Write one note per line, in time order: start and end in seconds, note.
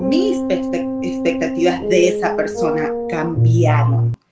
0.00 1.78 C4
1.81 2.54 G#3
2.54 3.33 A#3
3.35 4.14 A#2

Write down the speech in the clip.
mis expectativas de esa persona cambiaron,